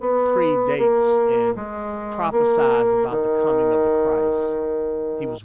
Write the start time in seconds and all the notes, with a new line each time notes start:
0.00 B3
0.78 A#3
1.55 G#3
2.31 A#3
3.09 D#3